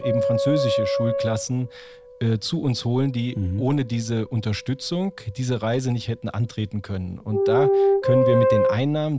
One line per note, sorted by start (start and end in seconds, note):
0.00 1.46 C#5
1.46 7.30 B4
7.30 8.02 G4
8.02 8.75 C5